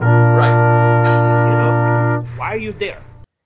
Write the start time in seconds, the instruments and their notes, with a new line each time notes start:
0.00 tuba A#2, trombone D4, horn F4, trumpet A#4